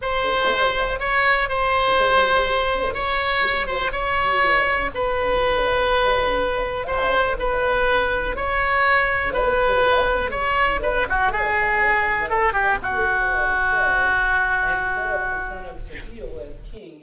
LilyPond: \new Staff \with { instrumentName = "oboe" } { \time 4/4 \tempo 4 = 122 c''2 cis''4 c''4~ | c''2 cis''4. c''8 | cis''2 b'2~ | b'2 c''4 b'4~ |
b'4 cis''2 b'4~ | b'4 cis''4 b'8 fis'8 gis'4~ | gis'4 a'8 g'8 fis'2~ | fis'1 | }